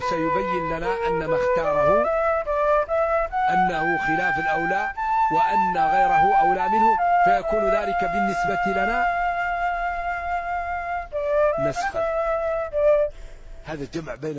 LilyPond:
\new Staff \with { instrumentName = "flute" } { \time 4/4 \tempo 4 = 146 b'2 ais'4 b'4 | d''4 e''4 d''4 e''4 | fis''4 g''2. | a''2 g''2 |
a''4 f''4 e''4 f''4~ | f''1~ | f''2. d''4 | e''8 f''16 g''16 e''2 d''4 | }